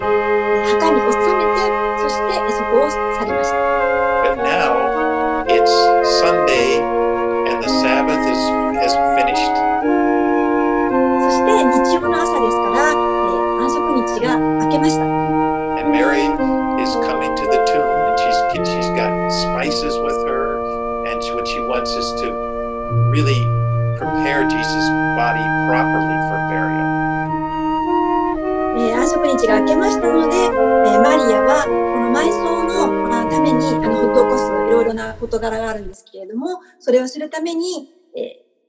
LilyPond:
<<
  \new Staff \with { instrumentName = "flute" } { \time 4/4 \tempo 4 = 55 dis''2. f''4 | fis''4 f''8 dis''8 cis''4 dis''4 | f''8 fis''8 gis''4 a''4 ais''4~ | ais''4 g''2. |
f''4 dis''4 d''2~ | d''2 g''2~ | g''4 ais''4 dis''2 | f''8 dis''8 cis''2 c''4 | }
  \new Staff \with { instrumentName = "flute" } { \time 4/4 c''2. cis''8 c''8 | cis''4 c''4 ais'4 gis'4~ | gis'4 ais'4 c''4 d''4~ | d''4 ais'2 c''4~ |
c''4 a'4 ais'2~ | ais'1~ | ais'2. gis'8 ais'8 | c''4 ais'2 gis'4 | }
  \new Staff \with { instrumentName = "saxophone" } { \time 4/4 gis'1 | cis'8 dis'8 f'2 dis'4 | cis'8 dis'8 f'2.~ | f'4 dis'2. |
f'1~ | f'2 dis'2~ | dis'4. f'8 fis'8 f'8 dis'8 cis'8 | c'4 f'4 dis'2 | }
  \new Staff \with { instrumentName = "tuba" } { \time 4/4 gis2. cis'4 | ais4 a4 ais4 c'4 | cis'4 d'4 c'4 ais4~ | ais4 dis4 dis'8 d'8 c'8 ais8 |
a4 f4 ais2~ | ais4 ais,4 dis2~ | dis4 dis'4. cis'8 c'8 ais8 | a4 ais8 gis8 g8 dis8 gis4 | }
>>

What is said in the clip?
えー墓に収めて、そしてえーそこを去りました。But now it's Sunday and the Sabbath is has finished そして日曜の朝ですから、えー安息日が明けました。and Mary is coming to the tomb and she's she's got spices with her and what she wants is to really prepare Jesus body properly for burial. えー安息日が明けましたので、えーマリアはこの埋葬のあためにあの施すいろいろな事柄があるんですけれども、それをするために、えー